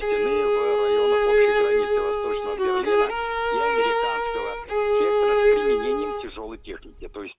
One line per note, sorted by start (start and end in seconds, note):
0.00 2.57 G#4
2.57 2.83 F#4
2.84 3.09 G#4
3.09 4.64 A#4
4.69 6.24 G#4